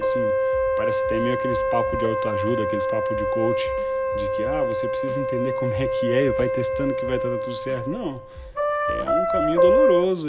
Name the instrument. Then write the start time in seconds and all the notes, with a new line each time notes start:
horn
0.00 C5
8.55 D5
9.06 E5
9.56 C5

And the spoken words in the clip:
assim, parece até meio aqueles papos de autoajuda, aqueles papos de coach, de que, ah, você precisa entender como é que é e vai testando que vai estar tudo certo. Não, é um caminho doloroso